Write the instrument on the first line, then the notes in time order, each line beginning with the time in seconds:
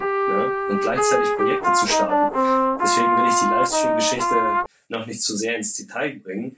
trombone
0.00 G4
0.96 G#4
1.38 G4
1.63 F4
1.90 D#4
2.08 D4
2.33 C4
2.79 F4
3.71 D#4
4.19 F4